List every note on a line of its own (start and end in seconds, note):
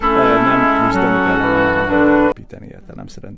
0.00 0.45 A3
0.00 1.85 C#4
0.00 0.94 E4
0.00 1.86 A4
0.45 0.92 G#3
0.92 1.39 F#3
0.92 2.32 F#4
1.40 1.87 E3
1.85 2.32 D3
1.85 2.32 D4
1.85 2.32 B4